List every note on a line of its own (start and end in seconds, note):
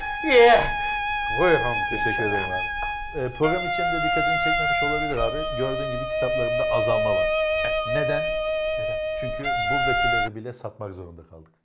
0.00 3.42 G#5
3.42 5.13 F5
5.16 9.43 D#5
9.43 10.28 F5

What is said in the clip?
Yeah. Buyurun. Teşekkür ederim abi. E, program içinde dikkatini çekmemiş olabilir abi. Gördüğün gibi kitaplarımda azalma var. Evet. Neden? Neden? Çünkü buradakileri bile satmak zorunda kaldık.